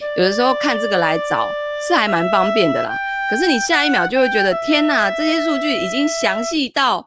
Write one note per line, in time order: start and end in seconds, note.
0.01 2.05 D5
2.05 2.87 E5
2.87 3.69 G5
3.70 4.11 F#5
4.13 4.49 G5
4.49 6.55 E5